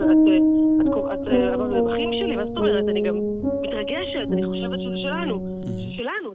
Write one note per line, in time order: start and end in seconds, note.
0.00 0.84 D#4
0.84 1.27 C#4
1.30 1.72 B3
1.72 2.57 A#3
2.57 3.42 G#3
3.42 4.28 C#4
4.29 6.00 F#3